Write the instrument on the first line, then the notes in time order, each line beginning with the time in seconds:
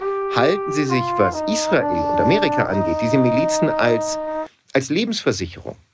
trombone
0.00 G4
0.89 F4
1.33 D#4
1.79 D4
2.70 D#4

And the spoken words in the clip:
halten sie sich, was Israel und Amerika angeht, diese Milizen als, als Lebensversicherung,